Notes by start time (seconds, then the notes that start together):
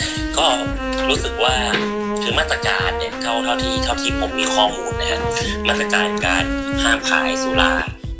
0.00 D#4
0.41 C#4
0.76 C4
1.18 A#3
1.54 G#3
2.36 A#3
3.12 C4
3.90 C#4
4.29 C4
4.68 A#3
5.44 G#3
6.22 C#4
7.01 C4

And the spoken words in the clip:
ก็รู้สึกว่าคือมาตรการเนี่ยเท่าเท่าที่เท่าที่ผมมีข้อมูลนะฮะมาตรการการห้ามขายสุรา